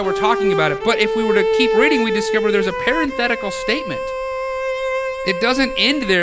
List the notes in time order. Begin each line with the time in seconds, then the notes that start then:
0.03 G4
0.80 A4
2.69 B4
3.08 C5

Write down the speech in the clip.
we're talking about it. But if we were to keep reading, we discover there's a parenthetical statement. It doesn't end there.